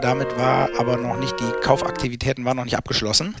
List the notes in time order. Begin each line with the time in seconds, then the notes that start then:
0.00 A#3 F#4 C5 D#5
0.33 A3 F4
0.71 A#3 C#5
1.04 F#3 F#4 A#4
1.37 D#3 C5
1.72 F3 F4 A4
1.91 D#4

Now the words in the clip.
Damit war aber noch nicht, die Kaufaktivitäten waren noch nicht abgeschlossen.